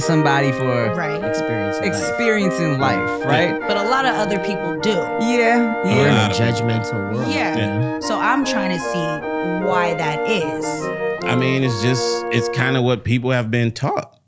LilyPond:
<<
  \new Staff \with { instrumentName = "trumpet" } { \time 4/4 \tempo 4 = 150 dis''2~ dis''8 f''8 g''4~ | g''4 f''4 dis''4 f''4 | g''4 f''4 g''2 | f''1~ |
f''2 g''4. gis''8 | ais''4 gis''2 g''4 | f''2 g''8 f''8 dis''4 | f''8 dis''8 cis''2. | }
  \new Staff \with { instrumentName = "horn" } { \time 4/4 ais'4 c''4. d''8 dis''4~ | dis''4 d''4 c''4 ais'4~ | ais'1~ | ais'1~ |
ais'1~ | ais'4 c''4 d''4 ais'4 | c''4 ais'2. | a'4 f'2. | }
  \new Staff \with { instrumentName = "trombone" } { \time 4/4 g'2 gis'4 ais'4~ | ais'4. gis'8 g'4 f'4 | dis'4 d'4 dis'2 | d'1~ |
d'2 dis'2 | f'4 dis'4 f'4 dis'4~ | dis'4 d'4 dis'8 d'8 c'8 ais8 | c'4 ais2. | }
  \new Staff \with { instrumentName = "tuba" } { \time 4/4 dis'4 c'4 gis4 dis'4~ | dis'4 ais4 c'4 d'4 | dis'4 ais4 dis8 f8 g8 dis8 | ais1~ |
ais2 dis'2 | d'4 c'4 ais4 dis'4 | gis4 ais4 dis4 fis4 | f4 ais2. | }
>>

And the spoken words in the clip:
somebody for Right. Experience in life. experiencing life, right? But a lot of other people do. Yeah, yeah. We're in a lot people do. judgmental world. Yeah. You know? So I'm trying to see why that is. I mean, it's just it's kind of what people have been taught.